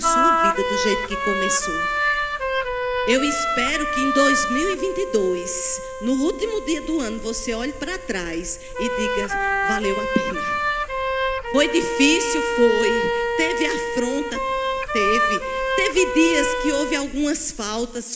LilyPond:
\new Staff \with { instrumentName = "oboe" } { \time 4/4 \tempo 4 = 113 e'4 b'4 cis''4 d''4~ | d''8 c''8 b'4 e''4 d''4~ | d''4 c''2.~ | c''1~ |
c''8 b'4 g'4 c''4 d''8~ | d''8 c''4 ais'2~ ais'8~ | ais'2. c''4 | d''4 c''4 b'2 | }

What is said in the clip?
sua vida do jeito que começou. Eu espero que em 2022, no último dia do ano, você olhe para trás e diga: valeu a pena. Foi difícil? Foi. Teve afronta? Teve. Teve dias que houve algumas faltas?